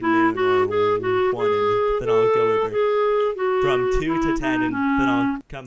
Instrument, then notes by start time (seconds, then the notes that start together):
clarinet
0.01 E4
0.33 F#4
0.68 G#4
1.00 F#4
1.35 G#4
2.02 A4
2.70 G#4
3.35 F#4
4.05 E4
4.39 D#4
4.70 C#4